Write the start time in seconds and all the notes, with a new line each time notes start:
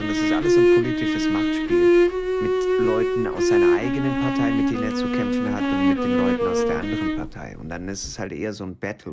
0.00 D#4
0.42 F4
0.83 D#4
1.69 F4
2.09 F#4
3.37 F4
3.81 C#4
4.73 B3
5.57 C#4
5.96 B3
6.38 A#3
6.83 D#4